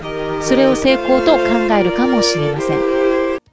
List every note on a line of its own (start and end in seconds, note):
0.00 0.85 D#3
0.00 0.87 G4
0.00 0.86 A#4
0.00 0.86 D#5
0.85 1.69 A3
0.85 2.55 F4
0.85 1.70 C5
0.85 1.68 F5
1.68 3.38 A#3
1.68 2.35 A#4
1.68 2.53 D5
2.36 2.55 A4
2.55 3.38 E4
2.55 3.38 G4
2.55 3.38 C5